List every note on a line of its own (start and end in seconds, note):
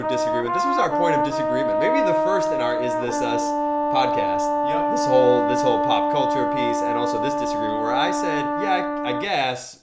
0.00 0.44 D#4
0.45 0.89 F4
0.89 1.30 D4
1.30 3.06 D#4
3.09 9.26 D4